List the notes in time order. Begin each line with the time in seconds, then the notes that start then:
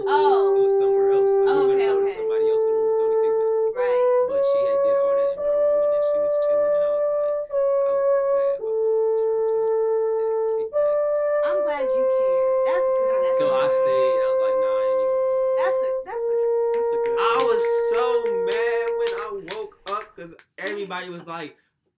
0.00 G4
2.15 A4
3.75 B4
4.28 C#5
5.37 D5
7.50 C#5
8.59 A4
10.72 D5
11.78 C5
16.12 A#4